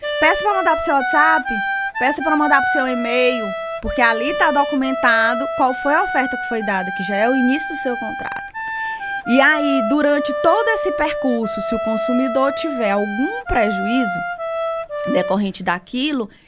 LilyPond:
\new Staff \with { instrumentName = "clarinet" } { \time 4/4 \tempo 4 = 125 d''4 e''4 fis''4 g''4 | a''8 g''8 fis''4 e''2 | d''2 e''4.~ e''16 fis''16~ | fis''4.~ fis''16 g''2~ g''16~ |
g''4.~ g''16 a''4 g''8 f''8 e''16~ | e''8. d''2. e''16~ | e''2. g''4 | f''2 e''4 d''4 | }